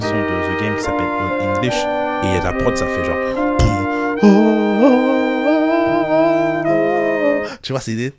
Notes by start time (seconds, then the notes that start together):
0.00 D#4 G4 A#4 D#5
0.83 D4 F4 F5
1.27 C5
1.64 D4 D5 G5
1.71 B3
2.49 C4 G4 C5 D#5
3.34 D4 F4 F5
3.76 A#4
4.16 D#4 G5
5.86 D#3
6.64 G#3 C5 D#5